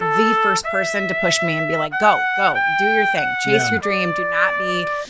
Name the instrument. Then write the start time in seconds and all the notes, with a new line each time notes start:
trumpet
0.00 A4
0.64 E5
1.91 F#5
2.54 G5
3.16 F#5
3.82 D5